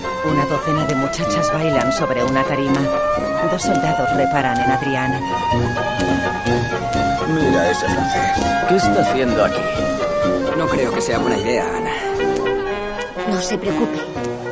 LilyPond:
\new Staff \with { instrumentName = "flute" } { \time 4/4 \tempo 4 = 150 c''4. d''8 e''4 d''4 | e''4 c''2 d''4 | dis''4 f''2 g''4 | gis''4 ais''4 gis''2~ |
gis''4 f''4 gis''2 | g''4 f''2 dis''4~ | dis''4 d''4 c''4 ais'4 | a'2 g'2 | }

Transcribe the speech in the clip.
Una docena de muchachas bailan sobre una tarima. Dos soldados reparan en Adrián. Mira ese francés. ¿Qué está haciendo aquí? No creo que sea buena idea, Ana. No se preocupe.